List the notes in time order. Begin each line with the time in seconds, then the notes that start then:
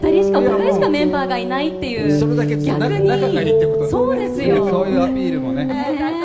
0.00 G3
0.97 F#3
1.97 D3
2.96 G3
3.43 A3
3.93 B3
4.44 G3
4.90 C4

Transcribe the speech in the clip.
2人。しかお互いしかメンバーがいないっていう。それだけ逆に。仲仲がいいってことですね。そうですよ。そういうアピールもね、